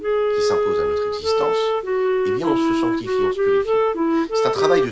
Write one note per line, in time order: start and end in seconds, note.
0.00 1.22 G#4
1.22 1.83 A4
1.83 2.40 F#4
2.40 3.01 E4
3.03 3.34 F#4
3.35 3.64 G4
3.64 3.95 A4
3.95 4.25 E4
4.28 4.56 A4
4.56 4.86 G4